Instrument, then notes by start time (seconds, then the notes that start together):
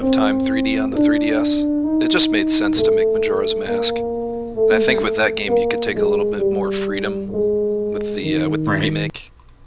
tuba
0.00 C4
0.95 D4
1.83 D#4
2.76 A3
3.67 A#3
4.55 A3
5.47 A#3
5.94 G#3
6.37 G3
7.32 G#3
8.21 D#3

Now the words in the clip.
of Time 3D on the 3DS, it just made sense to make Majora's Mask. And I think Mhm. with that game, you could take a little bit more freedom with the uh, with the Right. remake